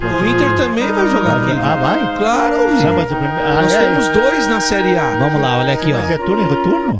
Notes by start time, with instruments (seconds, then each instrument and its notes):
0.00 bassoon F3, clarinet F4, oboe G#4, flute C5
0.74 bassoon G3, clarinet D#4, oboe A#4, flute D#5
1.51 bassoon G#3, oboe C5, flute F5
2.29 bassoon A#3, clarinet D4, oboe A#4
3.08 bassoon D#3, clarinet D#4, flute G5
5.39 bassoon D#4
5.77 flute G#5
6.17 bassoon C#4, clarinet F4, flute A#5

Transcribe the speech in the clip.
O Inter o... também vai jogar vai aqui. Jogar... Ah, vai? Claro, Vi. Não, mas o prime... ah, Nós é, temos dois na Série A. Vamos lá, olha aqui, Sim, ó. Mas é turno e retorno?